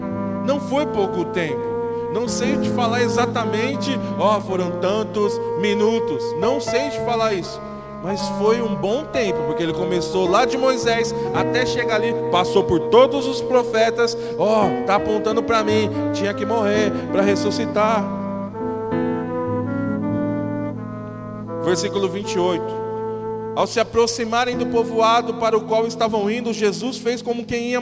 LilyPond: \new Staff \with { instrumentName = "bassoon" } { \time 4/4 \tempo 4 = 81 g4 a4 ais4 f4 | ais8 a8 g4 f4 ais4~ | ais4 a4 gis4 g4 | gis8 ais8 dis4 ais2~ |
ais1~ | ais4 dis'8 d'8 c'4 d'4 | g4 a4 b8 cis'8 d'4 | gis4 e4 a2 | }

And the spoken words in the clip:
Não foi pouco tempo. Não sei te falar exatamente, ó, oh, foram tantos minutos. Não sei te falar isso. Mas foi um bom tempo, porque ele começou lá de Moisés até chegar ali, passou por todos os profetas. Ó, oh, tá apontando para mim, tinha que morrer para ressuscitar. Versículo 28. Ao se aproximarem do povoado para o qual estavam indo, Jesus fez como quem ia